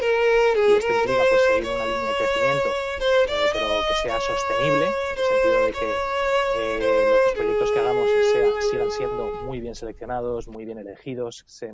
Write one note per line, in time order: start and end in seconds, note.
0.00 0.55 A#4
0.55 0.80 G#4
0.80 1.06 A#4
1.06 1.61 C5
1.63 3.00 C#5
3.00 3.27 C5
3.27 3.53 D5
3.53 4.07 D#5
4.08 5.16 C#5
5.16 5.70 C5
5.74 6.80 C#5
6.80 7.34 C5
7.34 9.53 G#4